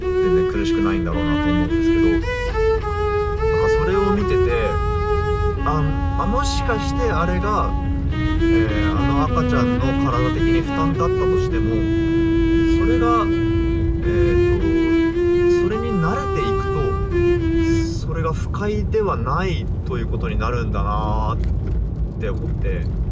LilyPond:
\new Staff \with { instrumentName = "viola" } { \time 4/4 \tempo 4 = 107 fis'4 e'4 d'4 e'4 | b'8 a'8 gis'4 a'4 gis'8 fis'8 | gis'2 cis'2~ | cis'2~ cis'8 dis'8 e'8 dis'8 |
cis'8 b4 cis'8 dis'8 e'8 cis'8 fis'8~ | fis'8 e'2.~ e'8~ | e'4 f'4 e'4 f'4 | g'2~ g'8 f'8 e'4 | }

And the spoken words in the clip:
全然苦しくないんだろうなと思うんですけどなんかそれを見ててああもしかしてあれが、えーあの赤ちゃんの体的に負担だったとしてもそれがえっ、とそれに慣れていくとそれが不快ではないということになるんだなって思って